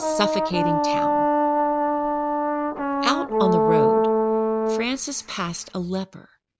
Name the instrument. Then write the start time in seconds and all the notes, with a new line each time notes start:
trombone
0.00 D#4
0.51 D4
2.77 C#4
3.28 A3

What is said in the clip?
suffocating town. Out on the road, Francis passed a leper,